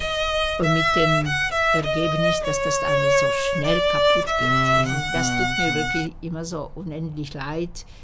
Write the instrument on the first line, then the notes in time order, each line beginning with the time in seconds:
violin
0.00 D#5
0.63 E5
1.25 F#5
1.51 E5
1.83 D#5
2.43 C#5
3.64 D5
4.26 E5
4.85 F#5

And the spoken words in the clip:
Und mit dem Ergebnis, dass das alles so schnell kaputt geht. das tut mir wirklich immer so unendlich leid,